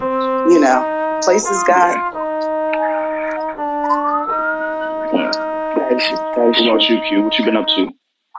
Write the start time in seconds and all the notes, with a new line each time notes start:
0.00 C4
0.71 D#4
1.44 F4
2.13 D#4
3.56 D4
4.29 D#4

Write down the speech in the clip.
you know, places got. Yeah. That is, that is What about true. you, Q? What you been up to?